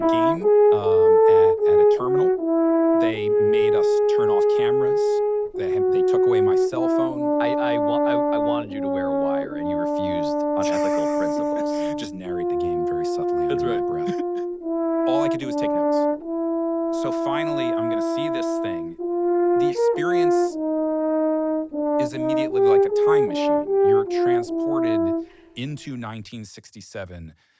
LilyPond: \new Staff \with { instrumentName = "horn" } { \time 4/4 \tempo 4 = 76 e'8 gis'8 a'4 gis'8 fis'8 e'4 | gis'2. fis'4~ | fis'8 e'8 d'2 cis'4 | d'2.~ d'8 f'8~ |
f'2~ f'8 e'4 d'8~ | d'8 e'2.~ e'8 | f'4 ais'16 f'8. dis'4. d'8 | dis'8 g'8 gis'8 d'8 g'8 f'8 e'4 | }